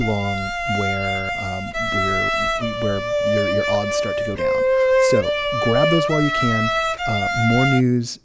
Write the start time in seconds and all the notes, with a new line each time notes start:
0.00 F5
1.74 E5
2.60 D5
4.37 C5
5.23 D5
6.09 E5
6.98 F5